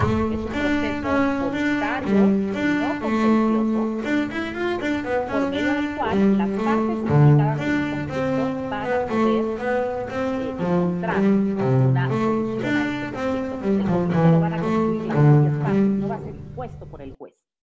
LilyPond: \new Staff \with { instrumentName = "double bass" } { \time 4/4 \tempo 4 = 119 a4 d'4 cis'4 d'4 | g4 d'4 a2 | d'8 e'8 f'8 d'8 b8 cis'8 d'4 | g4 a4 d4 d'4 |
c'4. b8 a4 b4 | c'4 f4 g4 c4 | a4 d'4 c'4 g8 f8 | e4 a4 d4 g4 | }